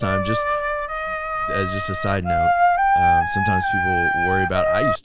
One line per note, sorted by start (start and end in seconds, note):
0.00 0.87 D5
0.87 2.19 D#5
2.24 2.77 F5
2.77 3.20 G5
3.20 3.62 G#5
3.62 4.50 G5
4.52 4.96 D#5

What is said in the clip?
time just as just a side note um, sometimes people worry about i used